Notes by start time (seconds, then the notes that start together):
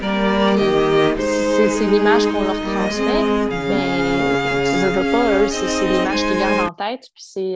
0.00 G3 A#3 A#4 D5
0.56 D#3 G4 D#5
1.16 G#3 D#4 C5
1.75 G#4
2.33 D#5
2.62 G3 A#3
2.90 G#3 C4 G#4
3.49 C#3 C#4 F5
4.95 C#4
5.50 C4 D#4 D#5
6.09 G#3 C5 G#5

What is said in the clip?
puis c'est l'image qu'on leur transmet, mm-hmm. ben, je veux pas, eux, c'est l'image qu'ils gardent en tête, puis